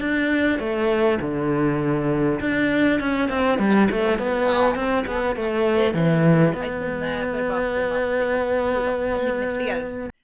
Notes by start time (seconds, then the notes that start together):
0.00 D4
0.59 A3
1.21 D3
2.40 D4
2.99 C#4
3.29 C4
3.58 G3
3.90 A3
4.19 B3
4.75 C4
5.06 B3
5.35 A3
5.94 E3
6.53 B3